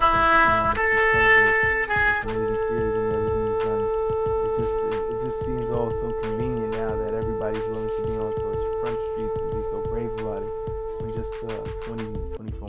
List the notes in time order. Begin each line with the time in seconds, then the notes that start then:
0.00 E4
0.75 A4
1.88 G#4
2.25 A4